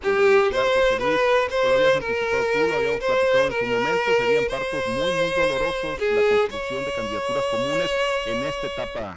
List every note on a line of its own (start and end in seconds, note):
0.02 0.51 G4
0.51 0.99 C5
0.99 1.49 B4
1.50 2.00 C5
2.00 3.00 A#4
3.00 3.49 C5
3.49 4.48 A#4
4.48 5.98 C5
5.99 6.49 G#4
6.50 9.00 C#5